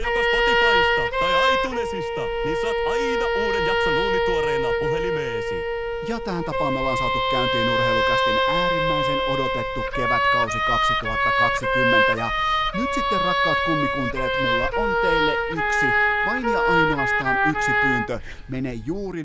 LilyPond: \new Staff \with { instrumentName = "oboe" } { \time 4/4 \tempo 4 = 106 ais'2 c''4 ais'4~ | ais'1~ | ais'2.~ ais'8 c''8~ | c''1~ |
c''4. cis''4 dis''4 cis''8~ | cis''8 c''4 dis''4 cis''4.~ | cis''4 c''4 ais'4. gis'8~ | gis'4 ais'4 gis'8 g'8 gis'4 | }